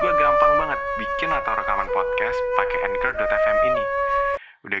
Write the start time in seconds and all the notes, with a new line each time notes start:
0.00 D5
0.60 C#5
1.86 B4
3.14 D#5
3.74 C#5